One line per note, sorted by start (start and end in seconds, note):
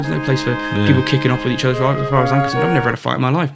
0.00 2.12 G#3
0.00 1.68 D#4
0.00 2.11 C5
0.00 1.69 G#5
1.69 2.53 G#4
1.69 2.12 D#5
2.11 2.54 C#4
2.11 2.95 C#5
2.11 2.49 F5
2.49 2.95 A#3
2.49 2.95 A#4
2.49 2.91 F#5